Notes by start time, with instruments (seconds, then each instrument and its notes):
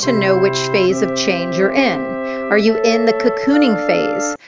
0.00 tuba C3, trombone E4, horn G4, trumpet C5
0.87 tuba C4, trombone G4, horn C5, trumpet E5
2.62 tuba A3, trombone A4, horn C#5
3.48 tuba D4, horn D5, trumpet F5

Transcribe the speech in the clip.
to know which phase of change you're in. Are you in the cocooning phase,